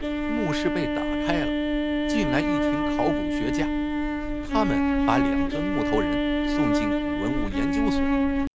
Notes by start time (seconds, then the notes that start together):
0.00 D4
4.49 C#4
5.50 D4
7.52 C#4